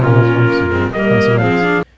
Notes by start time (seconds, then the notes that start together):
0.00 A#2 C#4 F4 A#4
0.47 A#3
0.69 G#3 C4
0.92 G3 A#3 A#4 D#5
1.37 F3 C4 G#4 F5
1.60 D4